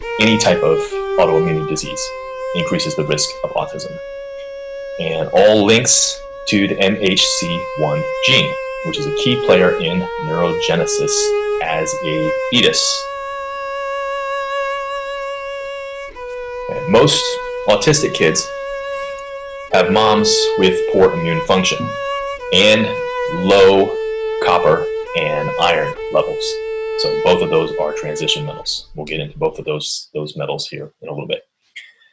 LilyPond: \new Staff \with { instrumentName = "violin" } { \time 4/4 \tempo 4 = 67 ais'8 gis'8 g'4 c''2 | cis''1 | c''2 gis'4 ais'4 | gis'4 c''4 cis''2~ |
cis''2 b'2 | cis''2 a'4. b'8 | cis''4 b'4. a'4. | b'4 a'2. | }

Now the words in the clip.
any type of autoimmune disease increases the risk of autism. And all links to the MHC1 gene, which is a key player in neurogenesis as a fetus. Okay, most autistic kids have moms with poor immune function and low copper and iron levels. So both of those are transition metals. We'll get into both of those those metals here in a little bit.